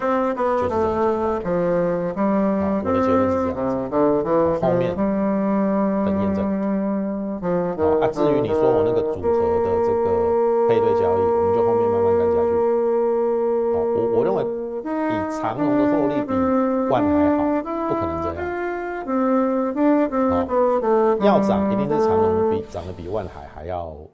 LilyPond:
\new Staff \with { instrumentName = "bassoon" } { \time 4/4 \tempo 4 = 85 c'8 b8 a4 f4 g4 | c'4 c8 d8 e8 f8 g4~ | g2~ g8 f8 dis8 d8 | dis4 ais2.~ |
ais1~ | ais4 dis'4 d'4 c'4 | d'4 e'4 f'4 c'4 | d'8 c'8 b8 a8 g4 a4 | }